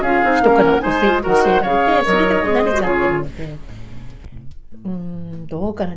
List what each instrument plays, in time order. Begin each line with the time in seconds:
0.00 bassoon C#4, clarinet F4, oboe G#4, flute F5
0.24 bassoon C4, clarinet D#4
0.41 bassoon A#3, clarinet C#4, oboe A#4
0.62 flute F#5
0.79 bassoon G#3, clarinet D#4, oboe C5, flute G#5
1.04 clarinet F4
1.21 bassoon D#3, clarinet F#4, oboe A#4, flute F#5
1.44 oboe C5
1.62 bassoon C#3, clarinet G#4, oboe C#5, flute F5
2.04 bassoon F#3, clarinet A#4, flute D#5
2.42 bassoon G#3, clarinet G#4
2.65 oboe C5
2.73 clarinet F#4
2.82 bassoon C#3, clarinet F4, oboe G#4, flute C#5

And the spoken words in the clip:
人から教えられてそれでも慣れちゃってるのでうんどうかな。